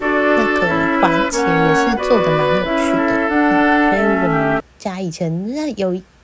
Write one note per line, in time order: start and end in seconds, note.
0.00 0.65 D4
0.00 0.63 F#4
0.00 0.99 A4
0.00 0.66 D5
0.65 1.30 C#4
0.65 1.29 E4
0.65 1.32 E5
0.99 1.32 B4
1.29 1.97 A#3
1.29 1.95 C#4
1.29 1.96 C#5
1.29 1.98 F#5
1.96 2.63 B3
1.96 2.62 F#4
1.96 2.95 B4
1.96 2.64 D5
2.64 3.29 C#4
2.64 3.30 E4
2.64 3.29 E5
2.97 4.28 A4
3.29 3.95 D4
3.29 3.96 D4
3.29 3.95 F#5
3.95 4.60 A3
3.95 4.60 C#4
3.95 4.60 E5
4.31 4.60 G4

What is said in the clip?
那个环节也是做的蛮有趣的，嗯，所以我们家以前那有。